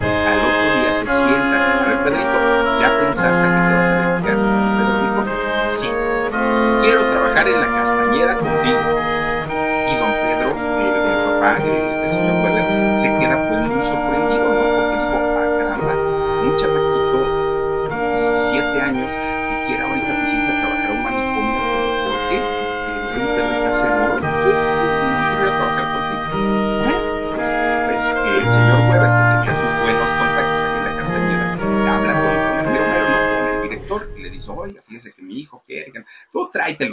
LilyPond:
<<
  \new Staff \with { instrumentName = "oboe" } { \time 4/4 \tempo 4 = 57 c''4 gis'4 ais'4 gis'4 | ais'4 c''8 cis''8 dis''4 d''4 | dis''4 g''4 f''4 g''4~ | g''4 f''2 dis''4~ |
dis''4 f''4 g''2~ | g''4 f''2 dis''4~ | dis''2 f''2 | dis''2 cis''4 c''4 | }
  \new Staff \with { instrumentName = "oboe" } { \time 4/4 gis'4 f'4 g'8 e'8 f'4 | dis'2 f'2 | g'8 gis'8 ais'2.~ | ais'1~ |
ais'1 | c''2 ais'8 f'8 g'4~ | g'4 ais'4 gis'8 ais'16 c''16 ais'8 f'8 | g'4. gis'8 ais'8 g'8 gis'4 | }
  \new Staff \with { instrumentName = "horn" } { \time 4/4 dis'4 cis'2 c'4 | ais4 gis8 ais8 c'4 ais4~ | ais4 dis'4 d'4 dis'4~ | dis'4 d'2 g'4~ |
g'4 d'4 dis'2~ | dis'2 d'4 ais4~ | ais4 dis'2 d'4 | ais2 dis'2 | }
  \new Staff \with { instrumentName = "double bass" } { \time 4/4 gis4 cis'8 c'8 ais4 f4 | g4 gis4 a4 ais4 | dis4 dis'4 ais8 gis8 dis8 f8 | g8 dis8 ais2 dis4~ |
dis4 ais4 dis'4 d'4 | c'8 ais8 gis4 ais4 dis4~ | dis4 g8 gis8 ais4 ais,4 | dis4. f8 g8 dis8 gis4 | }
>>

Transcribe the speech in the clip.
al otro día se sientan. A ver, Pedrito, ¿ya pensaste a qué te vas a dedicar? Y Pedro dijo, sí, quiero trabajar en la Castañeda contigo. Y don Pedro, el, papá eh, del señor Weber, se queda pues muy sorprendido, ¿no? Porque dijo, ah, caramba, un chamaquito de 17 años que quiera ahorita pues irse a trabajar a un manicomio, como, ¿por qué? Y le dijo, oye, Pedro, ¿estás seguro? Sí, sí, sí, yo me quiero ir a trabajar contigo. Bueno, pues el señor Weber, que tenía sus buenos contactos ahí en la Castañeda, habla con, con el mero mero, ¿no? Con el director y le dice, oye, fíjese que mi hijo quiere, tú tráete el